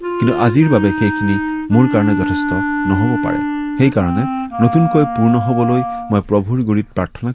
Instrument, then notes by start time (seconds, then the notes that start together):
clarinet
0.00 F4
0.58 D#4
1.68 D4
3.95 C4
4.49 A#3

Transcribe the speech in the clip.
কিন্তু আজিৰ বাবে সেইখিনি মোৰ কাৰণে যথেষ্ট নহব পাৰে। সেইকাৰণে নতুনকৈ পূৰ্ণ হবলৈ মই প্ৰভুৰ গুৰিত প্ৰাৰ্থনা